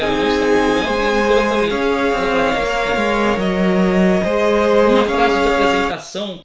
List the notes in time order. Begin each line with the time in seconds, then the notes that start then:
0.00 C4 D#4 G#4 G#5
0.83 G#3 G#4 C5
1.70 C#4 C#5 F5
2.12 C4
2.54 A#3 A#4
2.96 G#3
3.37 F#3 D#5
4.23 G#3 G#4 C5
5.06 C#4 C#5 F5